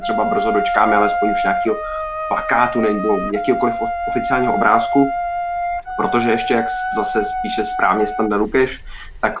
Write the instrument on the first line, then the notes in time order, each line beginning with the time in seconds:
flute
0.00 F5
1.65 D#5
3.33 F5
5.84 F#5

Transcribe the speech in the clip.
třeba brzo dočkáme alespoň už nějakého plakátu nebo jakýkoliv oficiálního obrázku, protože ještě, jak zase spíše správně Standa Lukeš, tak